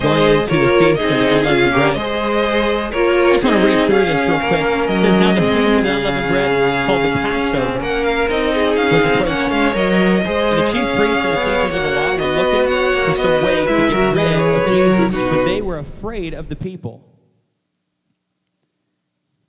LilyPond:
<<
  \new Staff \with { instrumentName = "violin" } { \time 4/4 \tempo 4 = 123 dis''4 cis''4 dis''4 f''4 | dis''2 cis''4 dis''4 | f''2 dis''2 | f''1 |
fis''8 f''8 dis''4 f''4 fis''8 f''8 | dis''2 f''2 | fis''4 dis''4 fis''4 dis''4 | e''4 dis''8 cis''4. b'4 | }
  \new Staff \with { instrumentName = "violin" } { \time 4/4 c''4 ais'4 gis'4. ais'8 | c''2 ais'4 gis'4~ | gis'4 ais'2 gis'4~ | gis'1 |
ais'4. gis'4. cis''4~ | cis''4 c''4 cis''2~ | cis''4 b'4 cis''4 b'4~ | b'8 ais'8 b'4. ais'8 fis'4 | }
  \new Staff \with { instrumentName = "viola" } { \time 4/4 gis'4 f'4 dis'4 f'8 g'8 | gis'2 f'4 dis'4 | cis'2. c'4 | cis'1~ |
cis'4 dis'2 cis'4 | ais'4 gis'2. | fis'1 | e'8 fis'8 gis'4 fis'8. e'16 dis'4 | }
  \new Staff \with { instrumentName = "cello" } { \time 4/4 gis4 ais4 c'4 cis'4 | gis2 ais4 c'4 | cis'4 ais4 fis4 gis4 | cis2. cis'8 c'8 |
ais4 c'4 cis'8 c'8 ais8 gis8 | fis4 gis4 cis'4~ cis'16 b8. | ais4 b4. ais8 b8 dis'8 | gis8 fis8 e4 fis4 b,4 | }
>>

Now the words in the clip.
going into the feast of the unleavened bread. I just want to read through this real quick. It says, Now the feast of the unleavened bread, called the Passover, was approaching. And the chief priests and the teachers of the law were looking for some way to get rid of Jesus, for they were afraid of the people.